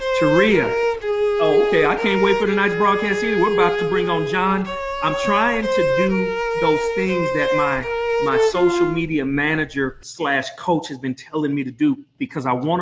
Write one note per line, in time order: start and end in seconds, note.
0.00 0.49 C5
0.49 0.98 A#4
1.01 1.97 G#4
1.97 2.45 A#4
2.45 4.65 G#4
4.65 5.62 C#5
5.62 6.09 C5
6.09 7.06 A#4
7.07 7.80 C5
7.82 8.31 A#4
8.31 8.54 A4
8.54 9.02 F4